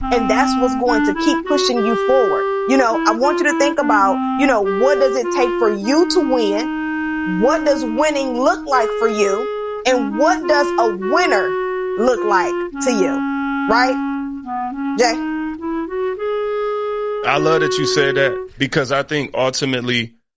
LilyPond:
\new Staff \with { instrumentName = "clarinet" } { \time 4/4 \tempo 4 = 104 c'4. d'8 e'8 fis'8 g'4~ | g'4 e'8 f'8 e'8 d'8 c'4 | g'4 f'4 dis'2~ | dis'2. gis'4~ |
gis'4 cis'8 dis'8 f'4 fis'4~ | fis'4 f'4 cis'2~ | cis'4 b8 cis'8 dis'4 e'8 fis'8 | gis'2 fis'2 | }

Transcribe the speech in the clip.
And that's what's going to keep pushing you forward. You know, I want you to think about, you know, what does it take for you to win? What does winning look like for you? And what does a winner look like to you? Right? Jay? I love that you said that because I think ultimately